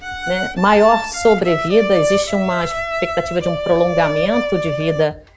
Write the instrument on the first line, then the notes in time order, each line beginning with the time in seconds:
violin
0.00 F#5
0.56 A5
1.12 F5
1.45 E5
1.69 D5
2.26 E5
3.41 D5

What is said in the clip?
né? maior sobrevida. Existe uma expectativa de um prolongamento de vida